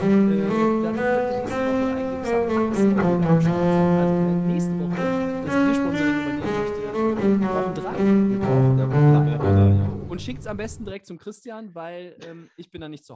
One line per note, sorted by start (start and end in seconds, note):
0.00 0.49 G3
0.49 0.96 A3
0.96 1.45 B3
1.50 2.23 C4
2.23 2.48 A#3
2.48 2.73 A3
2.74 2.99 G3
3.01 3.23 F3
3.23 3.46 E3
3.46 4.95 F3
4.96 5.46 C4
5.47 5.92 C#4
5.92 6.41 D4
6.44 6.93 G#3
6.93 7.17 A3
7.19 7.43 G3
7.43 7.92 F#3
7.96 8.44 G3
8.44 8.92 C3
8.92 9.41 D3
9.42 9.91 G2